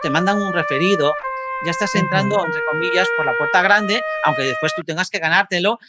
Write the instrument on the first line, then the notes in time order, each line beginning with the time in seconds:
trumpet
0.00 D5
1.23 C5
2.42 A#4
3.60 D#5